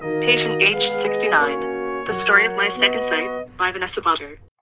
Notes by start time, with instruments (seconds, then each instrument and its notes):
0.00 tuba D#3, trombone A#3, horn F#4, trumpet D#5
0.67 tuba G#3, trombone B3, horn G#4, trumpet F5
1.06 trumpet D#5
1.36 tuba A#3, trombone C#4, horn F#4, trumpet C#5
2.06 tuba F#3, trombone F#4, horn A#4
2.75 tuba B3, horn B4, trumpet D#5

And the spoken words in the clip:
Patient H 69. The Story of My Second Sight by Vanessa Potter.